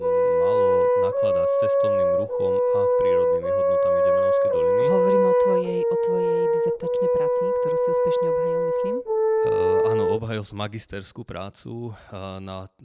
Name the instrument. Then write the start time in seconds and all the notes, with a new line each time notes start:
horn
0.00 B4
1.12 C#5
2.29 B4
3.42 C#5
4.50 B4
5.64 A#4
6.81 B4
9.06 A4